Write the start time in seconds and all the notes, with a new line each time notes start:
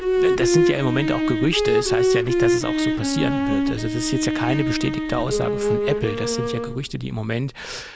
0.00 F#4
0.38 F4
0.76 D#4
1.51 G#4
1.85 F#4
2.27 F4
2.61 D#4
2.99 C#4
3.76 D#4
5.27 G#3
6.02 A#3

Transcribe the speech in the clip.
das sind ja im Moment auch Gerüchte. Es das heißt ja nicht, dass es auch so passieren wird. Also das ist jetzt ja keine bestätigte Aussage von Apple. Das sind ja Gerüchte, die im Moment